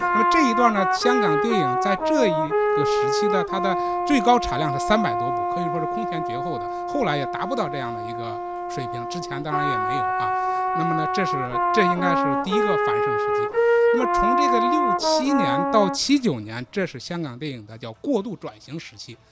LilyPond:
\new Staff \with { instrumentName = "trombone" } { \time 4/4 \tempo 4 = 120 f'4. fis'8 gis'4 fis'4 | dis'4 gis'2 f'4~ | f'1~ | f'1~ |
f'2. fis'4~ | fis'2. f'4 | cis'4 gis'2 ais'4 | f'2 dis'8 cis'4. | }